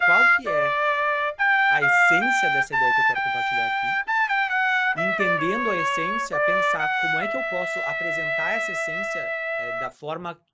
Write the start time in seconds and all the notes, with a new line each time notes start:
0.00 F5
0.45 D5
1.38 G5
1.81 F5
2.21 G5
2.72 A5
3.14 G5
4.06 A5
4.28 G5
4.49 F#5
4.96 E5
5.19 D5
5.38 C#5
6.32 D5
6.78 F#5
7.21 E5